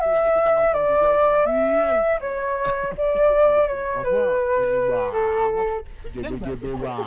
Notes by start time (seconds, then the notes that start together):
0.00 E5
0.73 D5
1.46 E5
2.20 C#5
2.97 D5
3.67 C#5
4.04 B4
5.12 A4